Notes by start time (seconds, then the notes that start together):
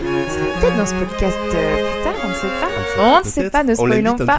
0.00 C#3 F4 C#5 G#5
0.26 D#3 F#4
0.54 F3 G#4
0.82 F#3
1.07 G#3 C5 D#5
2.14 C#4 C#5 F5
2.39 C4
2.67 A#3 A#4 F#5